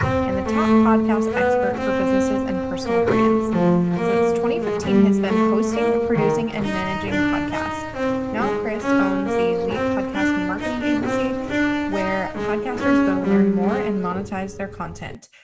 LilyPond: \new Staff \with { instrumentName = "double bass" } { \time 4/4 \tempo 4 = 136 c'4 a2 b4 | c'2~ c'8 ais8 a4 | f4 ais4. gis8 g4 | a4 ais4 dis4 dis'4 |
d'4 dis'4 c'4 gis4 | cis'4 ais4 c'4 d'4 | dis'8 d'8 c'4 d'4 dis'4 | gis4 cis'4 g4 gis4 | }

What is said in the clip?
and the top podcast expert for businesses and personal brands. Since 2015, he has been hosting, producing, and managing podcasts. Now, Chris owns the Elite Podcast Marketing Agency, where podcasters go to learn more and monetize their content.